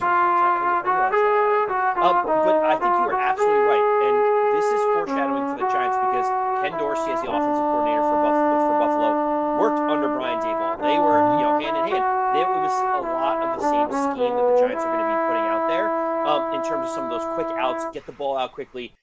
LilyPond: \new Staff \with { instrumentName = "trombone" } { \time 4/4 \tempo 4 = 107 f'4. fis'8 gis'4 fis'8 f'8 | dis'4 f'8 fis'8 gis'2~ | gis'4 cis'4 fis'2 | e'4 d'2.~ |
d'2~ d'16 e'4 d'8.~ | d'8. e'8 fis'2 e'8.~ | e'16 d'8 cis'8 b4 e'4.~ e'16~ | e'1 | }